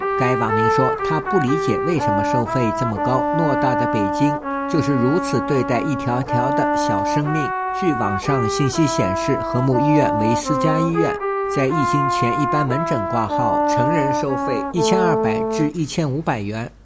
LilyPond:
\new Staff \with { instrumentName = "trombone" } { \time 4/4 \tempo 4 = 122 g'4 a'4 g'8 fis'8 g'4 | d'4 e'4 d'2~ | d'4 cis'2.~ | cis'8. d'2 fis'4~ fis'16~ |
fis'8. g'4 e'2 d'16~ | d'4~ d'16 c'4 gis'8 g'4 f'16~ | f'4.~ f'16 e'4~ e'16 d'4~ | d'4 cis'4 a2 | }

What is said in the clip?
该网民说他不理解为什么收费这么高，偌大的北京就是如此对待一条条的小生命。据网上信息显示，和睦医院为私家医院，在疫情前，一般门诊挂号成人收费一千二百至一千五百元，